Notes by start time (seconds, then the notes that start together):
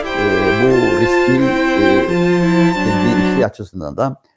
0.00 E4 G4 C5 G5
0.70 F4 A5
1.38 C4 E4 G5
2.07 F3 F4 A5
2.42 E4
2.74 F#3 D4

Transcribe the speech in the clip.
e, bu riski e, kendi işi açısından da